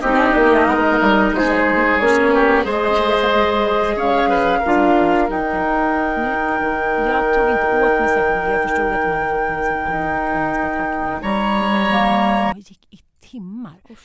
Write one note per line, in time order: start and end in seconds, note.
0.00 0.34 C4
0.00 2.01 D#4
0.00 0.67 G4
0.00 1.32 D#5
0.34 0.66 A#3
0.66 0.99 G#3
0.66 1.34 A#4
1.00 1.32 G3
1.32 1.98 G#3
1.32 2.34 G#4
1.32 1.98 C5
1.98 2.64 A#3
1.98 2.63 C#4
1.98 2.63 C#5
2.34 2.64 G4
2.63 3.96 G#3
2.63 4.61 G#4
2.63 3.96 C5
2.63 3.98 D#5
3.96 4.62 C#4
3.96 4.29 C#5
3.96 5.30 F5
4.29 4.59 B4
4.59 11.18 A#4
4.65 5.29 D4
4.65 5.27 F4
5.27 11.87 D#4
5.27 6.60 D#4
5.27 11.22 G5
6.60 9.89 D#3
9.90 11.22 D#4
11.21 12.52 G3
11.21 12.52 C#5
11.21 12.52 A#5
11.90 12.52 A#3